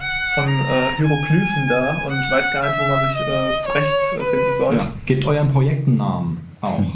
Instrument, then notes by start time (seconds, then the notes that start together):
violin
0.00 F#5
0.47 A#5
1.03 G#5
2.09 F#5
2.62 E5
3.14 D#5
3.65 C#5
4.19 B4